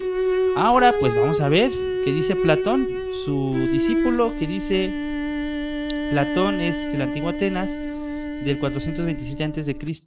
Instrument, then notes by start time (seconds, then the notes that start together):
viola
0.00 F#4
0.73 G#4
1.40 F#4
3.52 E4
4.22 D4